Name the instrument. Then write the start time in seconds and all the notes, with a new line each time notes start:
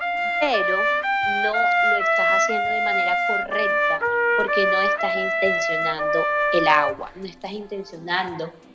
trumpet
0.00 F5
0.53 D5
1.02 G5
1.53 F5
1.99 E5
2.48 F5
3.50 D5
4.01 A#4
4.47 D5
4.97 E5
5.98 D5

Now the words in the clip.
Pero no lo estás haciendo de manera correcta porque no estás intencionando el agua, no estás intencionando